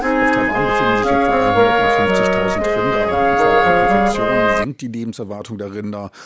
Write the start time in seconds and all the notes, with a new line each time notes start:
0.00 C4 D#4 G#4 G#5
0.49 G#3 G#4 C5
1.03 C#4 C#5 F5
1.30 C4
1.53 A#3 A#4
1.81 G#3
2.06 F#3 D#5
2.58 G#3 G#4 C5
3.07 C#3 C#5 F5
3.37 D#3
3.64 F3
3.88 G3
4.13 G#3 C5 D#5